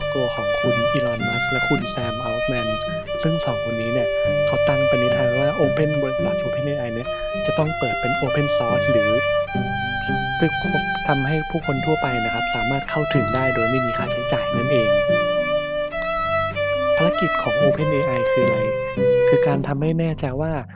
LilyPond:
\new Staff \with { instrumentName = "violin" } { \time 4/4 \tempo 4 = 98 d''2 f''4 dis''4~ | dis''4 d''2.~ | d''2.~ d''8 dis''8~ | dis''8 f''4 d''2 g''8~ |
g''2. f''4~ | f''4 e''2 d''4~ | d''2 e''4 d''4 | e''8 d''8 c''2 b'4 | }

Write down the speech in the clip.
ตัวของคุณอีลอนมัสและคุณแซมอัลต์แมนซึ่งสองคนนี้เนี่ย เขาตั้งปณิธานว่า Open บริษัท OpenAI เนี่ย จะต้องเปิดเป็น Open Source หรือ ทำให้ผู้คนทั่วไปนะครับ สามารถเข้าถึงได้โดยไม่มีค่าใช้จ่ายนั่นเอง ภารกิจของ OpenAI คืออะไร คือการทำให้แน่ใจว่า